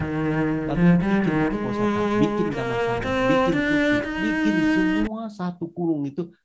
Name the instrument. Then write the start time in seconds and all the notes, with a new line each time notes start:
cello
0.00 D#3
0.75 F3
1.01 G3
1.26 D#3
1.51 G#3
2.52 A#3
3.03 C4
3.52 D4
4.03 D#4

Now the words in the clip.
Lalu bikin uposata, bikin damasala, bikin kuti, bikin semua satu gunung itu